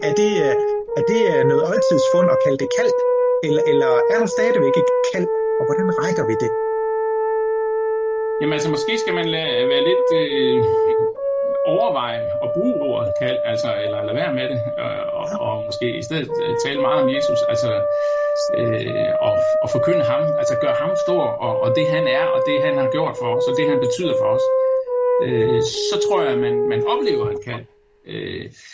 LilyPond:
\new Staff \with { instrumentName = "horn" } { \time 4/4 \tempo 4 = 70 gis'4 ais'4 c''4 b'4 | ais'4 b'4 a'2~ | a'2. b'4 | a'4 cis''4 d''2~ |
d''2. ais'8 c''8 | d''2 dis''4 d''4~ | d''4 c''2 b'4 | c''4 b'8 a'8 gis'2 | }